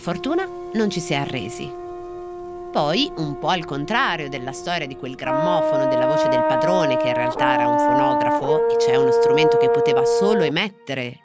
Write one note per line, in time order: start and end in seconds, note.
0.00 5.24 F4
5.24 7.35 D#4
7.37 8.43 D4
8.44 10.51 A#3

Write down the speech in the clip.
fortuna non ci si è arresi. Poi, un po' al contrario della storia di quel grammofono della voce del padrone, che in realtà era un fonografo e cioè uno strumento che poteva solo emettere